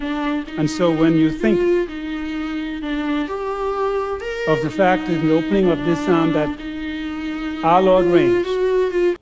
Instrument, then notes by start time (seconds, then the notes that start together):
viola
0.00 D4
0.47 D#4
1.40 F4
1.88 D#4
2.82 D4
3.28 G4
4.21 A#4
4.69 D#4
5.62 D4
6.59 D#4
7.97 F4
8.44 F#4
8.91 F4